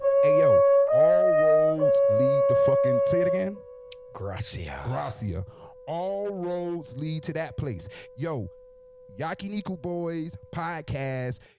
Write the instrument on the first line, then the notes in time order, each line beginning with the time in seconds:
horn
0.00 C#5
0.87 D#5
1.78 C#5
3.53 B4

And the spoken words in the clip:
hey yo, all roads lead to fucking say it again. Gracia. Gracia. All roads lead to that place. Yo, Yakiniku Boys podcast,